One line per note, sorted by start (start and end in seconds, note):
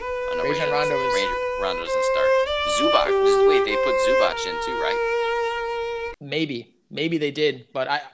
0.00 1.84 B4
1.86 2.46 C5
2.46 3.06 D5
3.06 3.68 G4
3.69 4.29 C5
4.29 6.13 A#4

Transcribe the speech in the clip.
Oh, no, Rajon Rondo doesn't- is- Rajon- Rondo doesn't start. Zubac. Does, wait, they put Zubac in too, right? Maybe, maybe they did, but I.